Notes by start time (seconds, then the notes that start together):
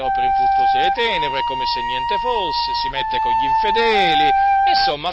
0.00 G5
0.95 A#5
2.94 A5
3.92 G5